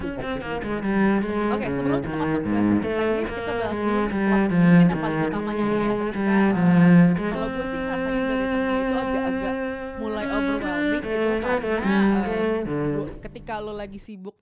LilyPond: \new Staff \with { instrumentName = "cello" } { \time 4/4 \tempo 4 = 147 cis'8 c'8 ais8 gis8 g4 gis4 | cis4 dis4 gis,4 a4 | ais4 gis4 g4 f4 | dis4 gis2 g4 |
f4. gis8 c'2~ | c'1~ | c'4 cis'4 d'4 a4 | b8 a8 g4 a4 d4 | }